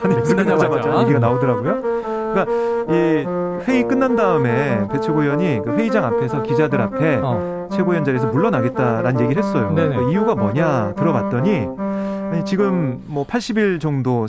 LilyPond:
\new Staff \with { instrumentName = "bassoon" } { \time 4/4 \tempo 4 = 148 ais4 dis4 ais4 b4 | c'8 ais8 a4 ais4 dis4 | f4 ais,4 ais4 a8 g8 | a4 d4 d'8 c'8 ais8 a8 |
ais8 g8 c'4 f4 g4 | a8 b8 c'8 a8 f8 d8 g4 | c'8 b8 a8 g8 f4 g4 | c4 g2 c4 | }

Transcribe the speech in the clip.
아니, 네, 끝나자마자, 끝나자마자 얘기가 네. 나오더라고요. 그러니까 이 회의 끝난 다음에 배 최고위원이 그 회의장 앞에서 기자들 앞에 어. 최고위원 자리에서 물러나겠다라는 얘기를 했어요. 그 이유가 뭐냐 들어봤더니 아니 지금 뭐 80일 정도